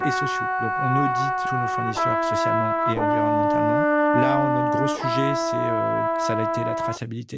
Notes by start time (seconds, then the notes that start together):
0.00 F#4
1.96 E4
2.98 D4
5.01 E4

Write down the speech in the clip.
et sociaux. Donc, on audite tous nos fournisseurs socialement et environnementalement. Là, notre gros sujet, c'est euh, ça a été la traçabilité